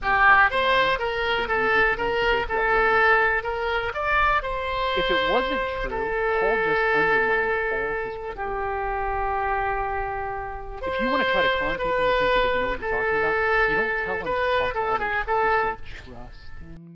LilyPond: \new Staff \with { instrumentName = "oboe" } { \time 4/4 \tempo 4 = 122 g'4 c''4 ais'4 a'4 | ais'4 a'2 ais'4 | d''4 c''2. | a'1~ |
a'4 g'2.~ | g'2 c''2 | b'2 a'2~ | a'4 b'4 a'8 gis'8 a'4 | }